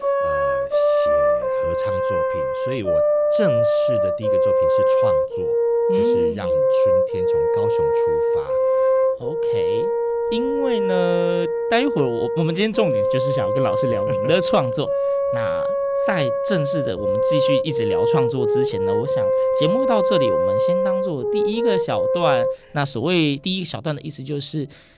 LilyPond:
\new Staff \with { instrumentName = "horn" } { \time 4/4 \tempo 4 = 85 cis''4 d''4 c''2 | d''2 c''4. ais'8~ | ais'4 c''4 ais'2 | c''4 ais'2.~ |
ais'2 c''2~ | c''4 cis''2. | c''4 ais'4 gis'8 ais'8 c''4~ | c''2 gis'8 ais'8 c''4 | }